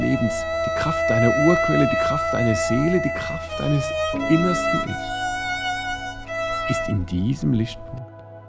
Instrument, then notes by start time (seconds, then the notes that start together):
violin
0.00 E5
3.49 D#5
4.19 E5
4.86 F#5
6.28 E5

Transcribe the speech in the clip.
Lebens, die Kraft deiner Urquelle, die Kraft deiner Seele, die Kraft deines innersten Ichs, ist in diesem Lichtpunkt